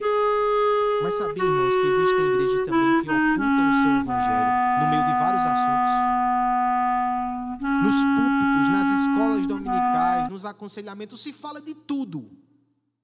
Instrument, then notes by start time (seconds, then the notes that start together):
clarinet
0.00 G#4
1.36 F#4
2.68 E4
3.04 D#4
3.37 C#4
4.05 B3
7.59 C#4
9.62 B3